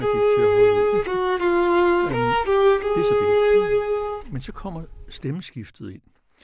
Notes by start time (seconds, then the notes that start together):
0.00 G#4
1.06 F#4
1.40 F4
2.12 A#4
2.46 G4
2.82 G#4